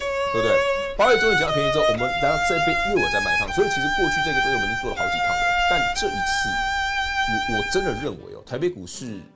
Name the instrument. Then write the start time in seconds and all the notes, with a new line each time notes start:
violin
0.00 C#5
0.99 F#5
1.47 D#5
1.97 F5
2.96 G#5
3.47 G5
4.95 F5
5.95 G5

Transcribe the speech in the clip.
对不对？八月中旬捡到便宜之后，我们来到这边又有在卖一趟，所以其实过去这个多月我们已经做了好几趟了。但这一次。我我真的认为哦，台北股市